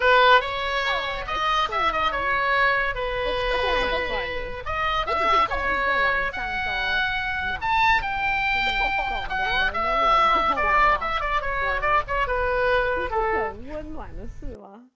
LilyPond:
\new Staff \with { instrumentName = "oboe" } { \time 4/4 \tempo 4 = 142 b'4 cis''2 dis''4 | e''8 dis''8 cis''2 b'4~ | b'2. dis''4 | e''4 cis''2 fis''4~ |
fis''2 a''4 g''4~ | g''2 fis''4 e''4~ | e''4 d''4 e''8 d''8 cis''4 | d''8 cis''8 b'2 a'4 | }